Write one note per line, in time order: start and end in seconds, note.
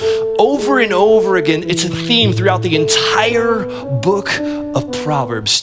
0.00 0.54 A3
0.56 1.08 G#3
1.08 1.62 A3
1.62 2.17 E3
2.21 2.71 A2
2.71 3.26 A3
3.28 3.81 B3
3.81 4.36 C#4
4.36 4.87 D4
4.87 5.42 B3